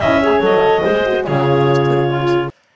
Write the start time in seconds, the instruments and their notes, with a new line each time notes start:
0.00 double bass C#4, horn E4, clarinet D#5 E5
0.21 horn G#4, clarinet C#5
0.39 double bass F#3, horn A4, clarinet D#5
0.83 double bass G#3, horn G#4, clarinet C5
1.05 horn F#4
1.24 double bass C#3, horn F4, clarinet G#4 C#5
2.09 clarinet F4